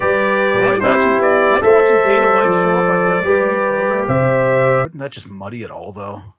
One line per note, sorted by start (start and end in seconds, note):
0.00 0.81 G3
0.00 0.79 G4
0.00 0.80 B4
0.00 0.80 D5
0.80 1.18 C4
0.80 1.61 E4
0.80 1.63 G4
0.80 1.20 C5
1.18 1.59 B3
1.18 1.62 D5
1.61 2.03 A3
1.61 3.23 A4
1.61 3.25 C5
1.61 2.42 E5
2.03 2.43 G3
2.42 3.23 F3
2.42 4.04 D5
3.23 4.05 G3
3.23 4.85 G4
3.23 4.06 B4
4.06 4.85 C3
4.06 4.85 C5
4.06 4.85 E5